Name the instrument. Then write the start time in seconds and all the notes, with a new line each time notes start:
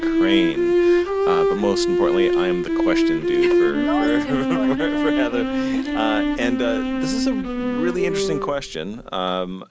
viola
0.00 E4
0.55 F4
1.05 G4
1.59 F4
2.67 E4
3.22 F4
3.73 D4
4.25 C4
4.77 D4
5.30 C4
5.85 D4
6.38 C4
7.44 B3
7.96 G3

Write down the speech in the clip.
Crain. Uh, but most importantly, I am the question dude for for, for, for, Heather. Uh, and uh, this is a really interesting question, um,